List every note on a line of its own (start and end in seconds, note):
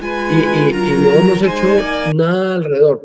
0.00 0.71 G#3
0.00 1.43 F4
0.00 0.71 B4
0.00 0.72 G#5
0.71 1.42 F#3
0.71 1.42 A#4
0.71 1.42 A#5
1.42 1.78 G#3
1.42 2.12 D#4
1.42 1.78 C5
1.42 2.12 G#5
1.78 2.12 A#3
1.78 2.12 D5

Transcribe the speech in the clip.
y, y, y no hemos hecho nada alrededor.